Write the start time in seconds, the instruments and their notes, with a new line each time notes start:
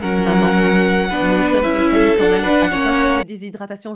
0.00 cello F#3, viola C#4, violin A#4 F#5
1.09 cello B3, viola D4, violin B4
1.62 cello C#4, viola E4, violin E5
1.93 violin A4
2.18 viola D4, cello D4, violin F#5
2.42 violin B4
2.70 cello A#3, viola C#4, violin C#5